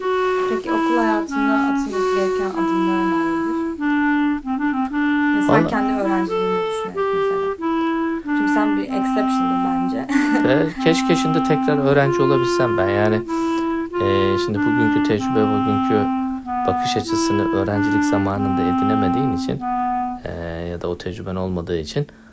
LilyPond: \new Staff \with { instrumentName = "clarinet" } { \time 4/4 \tempo 4 = 95 fis'4 e'4 cis'4 fis'4 | e'2 d'4 c'16 d'16 c'16 d'16~ | d'4 c'8 e'8 a'4 g'4 | e'4 d'4 c'2 |
d'4 c'2 f'4~ | f'4 e'4 f'4 d'4 | c'2 b4 e'4 | d'4 c'2 b4 | }